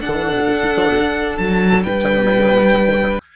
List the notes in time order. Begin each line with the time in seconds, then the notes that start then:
0.00 D4 A4 F#5
1.37 F#3 A5
1.83 G3 B4 G5